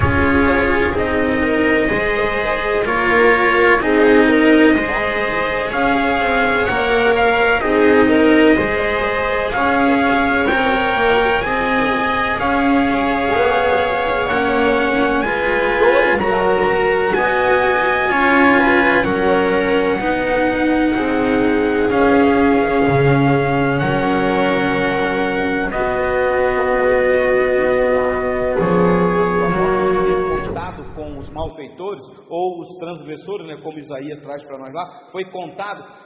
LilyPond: <<
  \new Staff \with { instrumentName = "trumpet" } { \time 4/4 \tempo 4 = 63 cis''4 dis''2 cis''4 | dis''2 f''4 fis''8 f''8 | dis''2 f''4 g''4 | gis''4 f''2 fis''4 |
gis''4 ais''4 gis''2 | fis''2. f''4~ | f''4 fis''2 dis''4~ | dis''2 cis''2 | }
  \new Staff \with { instrumentName = "viola" } { \time 4/4 gis'4. ais'8 c''4 ais'4 | gis'8 ais'8 c''4 cis''2 | gis'8 ais'8 c''4 cis''2 | dis''4 cis''2. |
b'4 ais'4 dis''4 cis''8 b'8 | ais'4 dis'4 gis'2~ | gis'4 ais'2 fis'4~ | fis'2 gis'4 fis'4 | }
  \new Staff \with { instrumentName = "cello" } { \time 4/4 f'4 dis'4 gis'4 f'4 | dis'4 gis'2 ais'4 | dis'4 gis'2 ais'4 | gis'2. cis'4 |
f'4 fis'2 f'4 | cis'4 dis'2 cis'4~ | cis'2. b4~ | b2. ais4 | }
  \new Staff \with { instrumentName = "double bass" } { \time 4/4 cis'4 c'4 gis4 ais4 | c'4 gis4 cis'8 c'8 ais4 | c'4 gis4 cis'4 c'8 ais8 | c'4 cis'4 b4 ais4 |
gis4 fis4 b4 cis'4 | fis4 b4 c'4 cis'4 | cis4 fis2 b4~ | b2 f4 fis4 | }
>>